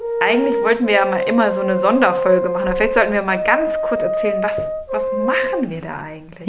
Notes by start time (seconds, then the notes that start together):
0.00 A#4
0.82 C5
3.28 D#5
4.88 C5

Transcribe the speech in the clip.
eigentlich wollten wir ja mal immer so eine Sonderfolge machen. Aber vielleicht sollten wir mal ganz kurz erzählen, was, was machen wir da eigentlich?